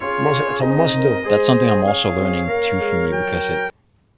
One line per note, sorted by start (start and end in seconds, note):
0.00 0.62 C#4
0.00 0.60 F4
0.00 0.94 G#4
0.00 0.60 C#5
0.60 1.24 C4
0.60 1.22 D#4
0.60 1.84 D#5
0.96 1.24 A#4
1.24 1.84 G#3
1.24 2.47 G#4
1.24 1.84 C5
1.84 2.15 C#4
1.84 3.70 C#5
1.84 3.10 F5
2.16 2.47 C4
2.47 2.78 A#3
2.47 3.70 A#4
2.78 3.09 G#3
3.09 3.70 F#3
3.09 3.70 G5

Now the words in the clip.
That's a must do. That's something I'm also learning too from you because it